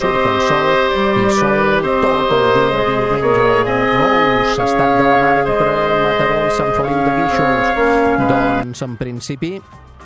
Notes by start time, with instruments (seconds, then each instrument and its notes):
0.00 bassoon C4, clarinet G4, oboe C5, flute D#5
0.89 bassoon G3, flute D5
1.37 oboe B4
1.81 bassoon C4, oboe C5, flute D#5
2.28 bassoon A#3
2.71 bassoon G#3, clarinet G#4
3.21 bassoon A#3, oboe C#5
3.63 bassoon C4, oboe D#5, flute G#5
4.56 bassoon C#4, oboe C#5, flute F5
5.44 bassoon G#3, oboe C5, flute D#5
6.82 bassoon C#4, oboe C#5, flute F5
7.29 bassoon C4
7.75 bassoon A#3, clarinet C#4
8.17 bassoon G#3, oboe B4